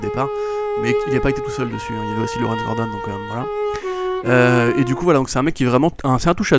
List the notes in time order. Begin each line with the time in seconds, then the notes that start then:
0.00 G#4
1.71 A#4
3.40 G#4
3.82 F#4
4.23 F4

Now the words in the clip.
départ, mais il n'a pas été tout seul dessus. Hein. Il y avait aussi Lawrence Gordon, donc voilà. et du coup, voilà, donc c'est un mec qui est vraiment, c'est un touche à